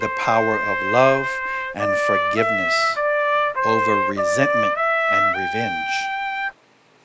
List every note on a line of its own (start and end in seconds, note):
0.00 1.77 C5
1.78 2.35 D5
2.35 2.95 E5
2.95 3.55 D5
3.55 4.14 C5
4.16 4.76 D5
4.76 5.33 E5
5.33 6.52 G5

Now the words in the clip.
the power of love and forgiveness over resentment and revenge